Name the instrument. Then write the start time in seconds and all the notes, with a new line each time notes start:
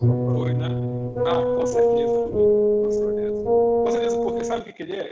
tuba
0.01 B2
1.15 B3
1.73 A#3
2.32 G#3
3.45 A#3